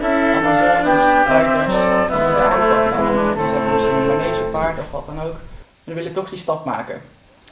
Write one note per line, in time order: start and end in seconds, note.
0.00 0.41 C#4
0.00 0.42 E4
0.00 0.84 A4
0.00 0.42 E5
0.41 0.83 D4
0.41 1.26 D4
0.41 0.84 F5
0.83 1.25 B3
0.83 1.68 G4
0.83 1.26 G5
1.25 1.65 C4
1.25 2.09 C4
1.25 1.67 E5
1.65 2.07 F#3
1.65 2.10 A4
1.65 2.09 D5
2.09 2.53 G#3
2.09 2.51 B3
2.09 3.15 E4
2.09 2.30 E5
2.32 2.49 D5
2.49 2.94 A3
2.49 2.95 A3
2.49 2.91 C5
2.94 3.36 E3
2.94 3.36 G#3
2.94 3.34 B4
3.15 3.36 D4
3.34 4.62 A2
3.34 4.62 A3
3.34 4.62 C4
3.34 4.60 A4